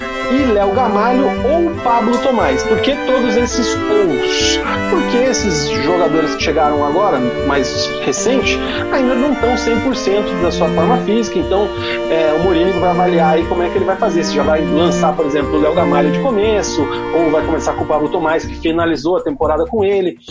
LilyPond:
<<
  \new Staff \with { instrumentName = "violin" } { \time 4/4 \tempo 4 = 103 e''4 d''2 e''4 | fis''4 g''4 e''4 fis''4 | e''8 fis''16 g''16 fis''8. e''4~ e''16 d''4~ | d''2.~ d''8 dis''8 |
f''4 dis''2 d''4~ | d''1 | dis''4 d''4 c''2 | ais'1 | }
  \new Staff \with { instrumentName = "violin" } { \time 4/4 c''4 b'2 c''4~ | c''4 b'4 e'4 a'4 | b'4 a'4. g'8 fis'4~ | fis'2 g'4 f'4 |
ais'4 c''4 a'4 ais'4~ | ais'1~ | ais'2. a'4 | f'1 | }
  \new Staff \with { instrumentName = "viola" } { \time 4/4 g'1 | a'4 d'4 a'8 g'8 fis'8 e'8 | d'2 cis'4 a4~ | a2 ais8 c'8 d'4~ |
d'4 c'4 f'2~ | f'1 | dis'4 f'4 g'4 f'8. dis'16 | d'1 | }
  \new Staff \with { instrumentName = "cello" } { \time 4/4 c'4 g2 c'4 | a4 b4 cis'4 d'4 | g4 a2 d4~ | d2 g8 a8 ais8 c'8 |
d'4 a4 f4 ais4~ | ais2 f4 gis4 | g4 f4 dis4 f4 | ais,1 | }
>>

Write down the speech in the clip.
e Léo Gamalho ou Pablo Tomás. Por que todos esses ous? Porque esses jogadores que chegaram agora, mais recente, ainda não estão 100% da sua forma física, então é, o Mourinho vai avaliar aí como é que ele vai fazer, se já vai lançar, por exemplo, o Léo Gamalho de começo, ou vai começar com o Pablo Tomás, que finalizou a temporada com ele.